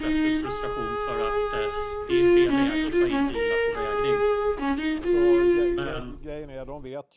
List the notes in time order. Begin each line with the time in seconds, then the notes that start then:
0.00 D#4
0.44 G#4
2.09 F4
2.49 C#4
2.68 D#4
2.92 F4
3.09 C#4
3.34 A#4
3.74 G#4
4.58 C#4
4.77 D#4
5.04 F4